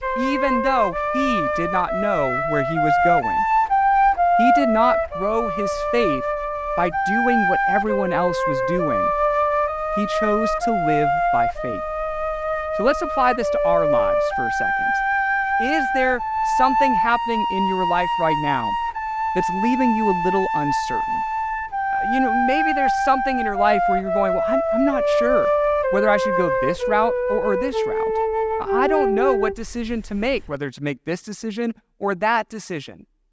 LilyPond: \new Staff \with { instrumentName = "flute" } { \time 4/4 \tempo 4 = 65 c''4 d''4 e''4 f''8 a''8 | g''8 f''8 e''8 d''2 g''8~ | g''8 c''4 d''4 dis''4 f''8~ | f''8 dis''2 d''4 g''8~ |
g''4. a''4 ais''4.~ | ais''8 a''2. g''8~ | g''4. f''8 e''4 d''4 | c''4 b'4 a'4 g'4 | }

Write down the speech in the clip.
even though he did not know where he was going. He did not grow his faith by doing what everyone else was doing. He chose to live by faith. So let's apply this to our lives for a second. Is there something happening in your life right now that's leaving you a little uncertain? Uh, you know, maybe there's something in your life where you're going, well, I'm, I'm not sure whether I should go this route or, or this route. I don't know what decision to make, whether to make this decision or that decision.